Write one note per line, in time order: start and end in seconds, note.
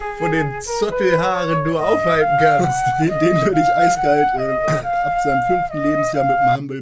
0.00 0.64 G#4
0.65 0.87 A#4
0.90 1.31 B4
1.31 1.75 C#5
1.77 2.20 D#5
2.20 2.61 F5
2.61 3.05 F#5
3.07 3.51 D#5
3.52 3.95 F5
3.95 4.37 F#5
4.37 4.81 D#5
4.82 5.69 F5
5.69 6.13 D#5
6.13 6.56 F5